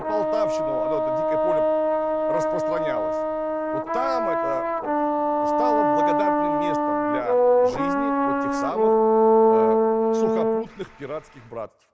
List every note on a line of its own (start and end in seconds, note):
0.00 3.86 D#4
3.86 4.83 E4
4.84 7.24 D4
7.24 7.72 B3
7.76 8.72 C#4
8.72 10.66 A3